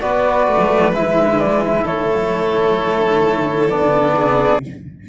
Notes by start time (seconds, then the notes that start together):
0.00 B3 F#4 B4 D5
0.47 A3
0.92 G#3 E4 E5
1.39 D5
1.64 E5
1.83 A3 A4 C#5
3.68 B3 D4 D5
4.15 G#4